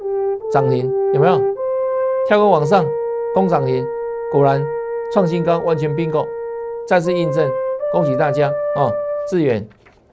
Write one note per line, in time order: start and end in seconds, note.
0.00 0.39 G4
0.40 0.79 A4
0.79 1.55 G4
1.55 2.33 C5
2.37 7.02 A#4
7.02 7.79 C5
7.79 9.35 D5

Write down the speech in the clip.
涨停，有没有？跳高往上攻涨停，果然创新高，完全并购，再次印证，恭喜大家啊！致远，